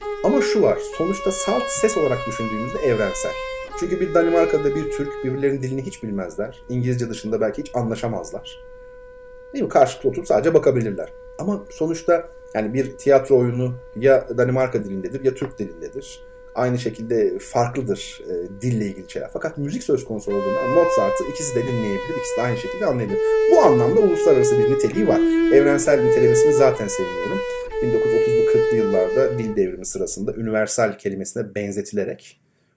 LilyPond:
\new Staff \with { instrumentName = "viola" } { \time 4/4 \tempo 4 = 65 gis'4 cis''2 c''4 | gis'2 b'2~ | b'1~ | b'1~ |
b'1~ | b'2 c''4 b'4~ | b'4 a'4 gis'4 e'4 | a'4 b'4 a'2 | }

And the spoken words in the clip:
Ama şu var. Sonuçta salt ses olarak düşündüğümüzde evrensel. Çünkü bir Danimarka'da bir Türk birbirlerinin dilini hiç bilmezler. İngilizce dışında belki hiç anlaşamazlar. Değil mi? Karşılıklı oturup sadece bakabilirler. Ama sonuçta yani bir tiyatro oyunu ya Danimarka dilindedir ya Türk dilindedir. Aynı şekilde farklıdır e, dille ilgili şeyler. Fakat müzik söz konusu olduğunda Mozart'ı ikisi de dinleyebilir, ikisi de aynı şekilde anlayabilir. Bu anlamda uluslararası bir niteliği var. Evrensel nitelemesini zaten sevmiyorum. 1930'lu 40'lı yıllarda dil devrimi sırasında universal kelimesine benzetilerek